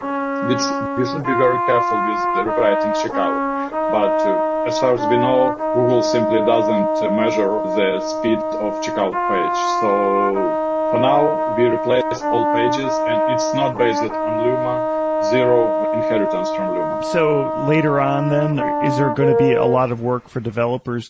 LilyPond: \new Staff \with { instrumentName = "trombone" } { \time 4/4 \tempo 4 = 97 cis'2 f'2 | dis'4 cis'4 dis'2 | d'4 dis'2.~ | dis'2~ dis'8. f'4~ f'16~ |
f'8. dis'2. d'16~ | d'8. dis'4. d'8 dis'4~ dis'16~ | dis'1~ | dis'2 d'4 ais4 | }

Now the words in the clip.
which we should be very careful with rewriting checkout but uh, as far as we know, Google simply doesn't measure the speed of checkout page. So for now, we replace all pages and it's not based on Luma, zero inheritance from Luma. So later on then, is there going to be a lot of work for developers